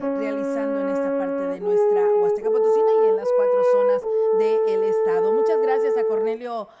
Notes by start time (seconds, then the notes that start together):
0.00 C#4
1.60 G#4
2.41 A4
3.21 B4
4.02 A4